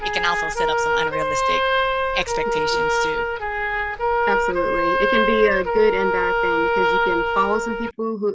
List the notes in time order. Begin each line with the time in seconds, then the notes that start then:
0.00 G#4
0.55 A#4
1.11 C5
2.26 A#4
3.40 G#4
3.99 A#4
4.54 C5
5.64 A#4